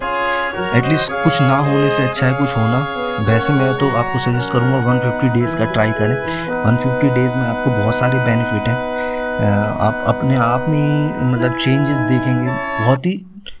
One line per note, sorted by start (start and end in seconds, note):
0.00 0.54 C#4
0.00 0.53 F4
0.00 0.54 G#4
0.00 0.81 C#5
0.53 1.07 F#3
0.53 1.07 F#4
0.53 0.81 A#4
0.81 1.07 C5
0.81 1.08 D#5
1.07 1.61 C#4
1.07 3.24 G#4
1.07 1.61 C#5
1.07 1.61 F5
1.61 2.16 G#3
1.61 2.16 C5
1.61 2.15 D#5
2.15 2.95 C#4
2.15 4.31 C#5
2.15 3.23 F5
2.95 3.22 B3
3.24 3.53 A#3
3.24 3.78 C#4
3.24 3.78 F#5
3.53 3.80 G#3
3.78 4.84 F#3
3.78 4.33 F#4
3.78 4.31 A#5
4.31 4.86 C#4
4.31 4.85 A#4
4.31 5.39 F#5
4.84 5.39 B3
4.84 5.39 D#4
4.84 12.42 B4
5.39 5.68 E3
5.39 6.47 E4
5.39 6.48 G#5
5.68 5.93 F#3
5.93 6.20 G#3
6.23 6.46 E3
6.46 11.32 B3
6.46 11.35 D#4
6.46 11.34 F#5
11.35 11.89 E4
11.35 12.97 E4
11.35 12.44 G#5
11.90 12.42 D#4
12.42 12.97 C#4
12.42 12.97 C#5
12.42 12.97 A5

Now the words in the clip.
एटलीस्ट कुछ ना होने से अच्छा है कुछ होना। वैसे मैं तो आपको सजेस्ट करूँगा 150 डेज़ का ट्राई करें। 150 डेज़ में आपको बहुत सारे बेनिफिट हैं। आप अपने आप में ही मतलब चेंजेस देखेंगे। बहुत ही